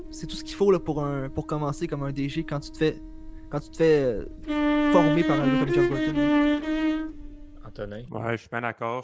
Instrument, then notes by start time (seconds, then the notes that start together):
viola
0.00 D#4
4.48 D4
5.19 D#4
5.41 C4
5.68 F4
5.92 D#4
6.14 D4
6.61 D#4